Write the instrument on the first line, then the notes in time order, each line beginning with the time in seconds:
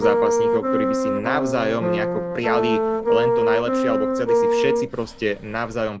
bassoon
0.00 A#3
0.61 C4
1.22 C3
1.79 F3
2.42 A3
3.04 A#3
3.65 C4
4.26 A#3